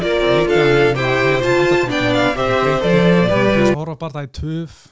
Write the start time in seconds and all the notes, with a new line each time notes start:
0.00 A#3 F4 A#4 D5
0.20 C4
0.47 D4 A4 F5
0.94 E4 G4 C5 G5
1.41 F4 A5
1.87 B3 D4 D5 G5
2.13 F5
2.35 C4 G4 C5 E5
2.80 F3 A4 D5
3.28 G3 G4 B4
3.55 F4